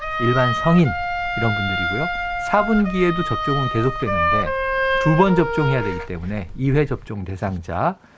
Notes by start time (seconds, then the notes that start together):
0.00 D#5
0.84 F5
2.84 D#5
4.06 D5
4.45 C5
5.26 A#4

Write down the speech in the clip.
일반 성인 이런 분들이고요. 4분기에도 접종은 계속되는데 두 번 접종해야 되기 때문에 2회 접종 대상자